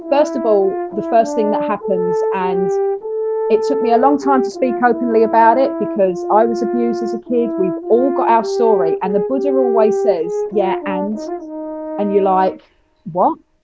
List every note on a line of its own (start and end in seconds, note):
0.00 0.60 E4
0.60 0.90 F4
0.91 1.17 E4
1.17 1.77 D4
1.80 2.39 A4
2.39 2.99 G4
3.01 4.21 A4
4.21 4.51 G4
4.54 4.82 F4
4.82 6.02 E4
6.02 7.22 F4
7.26 7.82 E4
7.82 8.39 F4
8.39 8.99 G4
9.01 9.29 G#4
9.29 10.19 G4
10.19 10.49 G#4
10.52 10.81 F4
10.81 11.11 D4
11.14 11.27 D#4
11.27 11.39 F4
11.39 12.59 D#4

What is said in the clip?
First of all, the first thing that happens and it took me a long time to speak openly about it because I was abused as a kid. We've all got our story. And the Buddha always says, yeah, and and you're like, what?